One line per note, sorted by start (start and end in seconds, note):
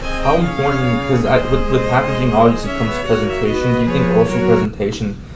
0.00 0.41 C4
0.00 3.03 G#4
0.00 0.43 D#5
0.00 0.22 G#5
0.22 0.40 G5
0.40 0.85 C#4
0.40 1.22 C#5
0.40 1.21 F5
0.85 1.25 C#3
1.22 2.65 G#3
1.22 2.63 C5
1.22 2.66 D#5
2.63 2.85 C#4
2.63 3.44 C#5
2.63 3.05 E5
2.85 3.05 B3
3.03 3.47 A#3
3.03 3.84 F#4
3.03 3.26 F#5
3.29 3.46 E5
3.46 3.85 B3
3.46 4.26 B4
3.46 3.86 D#5
3.85 4.26 F3
3.85 4.26 G#4
3.85 4.65 C#5
4.26 4.65 F#3
4.26 4.65 F#4
4.26 4.65 A#4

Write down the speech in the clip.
How important? Because with with packaging obviously comes presentation. Do you think also presentation